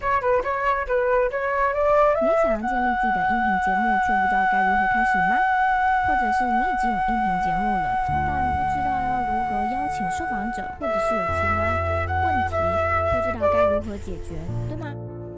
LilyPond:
\new Staff \with { instrumentName = "flute" } { \time 4/4 \tempo 4 = 139 cis''8 b'8 cis''4 b'4 cis''4 | d''4 e''4 fis''2~ | fis''1~ | fis''1~ |
fis''1~ | fis''1~ | fis''4 e''2. | fis''4 e''2 d''4 | }